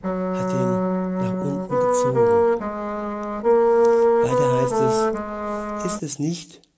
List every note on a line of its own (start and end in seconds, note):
0.02 1.68 F#3
1.68 2.11 B3
2.14 2.56 A#3
2.59 3.42 G#3
3.42 4.27 A#3
4.27 4.69 B3
4.69 5.12 A3
5.12 5.98 G#3